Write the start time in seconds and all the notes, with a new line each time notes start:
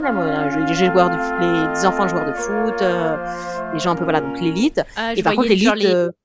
0.00 C#4 F4 F5
0.80 A3 C4
1.58 D#5
2.35 A#3 C#5
3.12 F3 C5
3.53 A3
3.90 A#2 C#4 A#4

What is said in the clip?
même. Euh, les, joueurs du, les, enfants joueurs de foot, euh, les gens un peu voilà donc l'élite. Ah, et par contre l'élite, les,